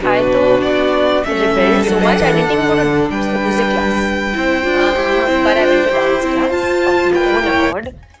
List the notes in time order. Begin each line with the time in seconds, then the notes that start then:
0.00 B2 D4 F#4 B4
0.61 B3 D5
1.23 A3 C#4 A4 E5
1.55 G3
1.86 F#3 D4 F#5
2.20 E3
2.47 D3
3.10 G3 B4 G5
4.33 C4 E4 C5
4.62 D4 F4
4.95 E4 G4
5.26 C4 E4
5.55 D4 F4
5.91 E4 G4
6.21 C4 E4
6.50 F4 A5
7.12 A#3 B4 G5
7.43 E4 C#5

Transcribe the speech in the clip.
I though rebelled, so much I didn't even go to music class. Uh, but I went to dance class of my own accord,